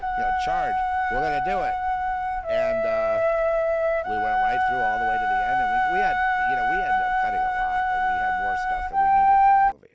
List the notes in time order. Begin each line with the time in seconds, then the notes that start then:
0.00 F#5
2.43 E5
4.03 F#5
8.90 G5